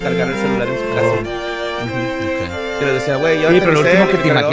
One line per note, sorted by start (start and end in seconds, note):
0.00 0.31 F3
0.00 0.61 C4
0.00 0.29 A4
0.00 0.62 F5
0.31 0.62 G3
0.31 0.61 A#4
0.61 1.25 A3
0.61 1.85 F4
0.61 1.23 C5
0.61 1.24 C5
1.24 1.88 A#3
1.24 1.86 D5
1.24 2.48 G5
1.85 3.09 C4
1.85 2.48 E4
1.85 2.49 C5
2.48 3.11 A4
2.48 3.76 D5
2.48 3.10 F5
3.09 3.72 B3
3.09 4.36 G4
3.09 3.73 G5
3.73 4.36 C4
3.73 4.36 C5
3.73 4.36 E5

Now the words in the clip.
cargara el celular en su casa. Oh my God. Sí, les decía, güey, Sí, llévate pero lo último que te cargador.